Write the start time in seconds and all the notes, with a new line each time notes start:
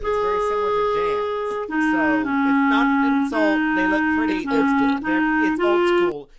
0.02 G#4
1.69 D#4
2.24 C#4
3.30 D#4
4.43 C#4
5.01 D#4
5.57 F4